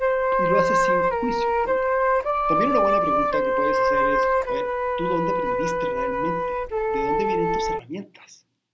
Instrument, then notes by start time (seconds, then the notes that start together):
flute
0.00 C5
1.11 A#4
1.67 C5
2.24 D5
3.32 C5
4.45 B4
6.70 A4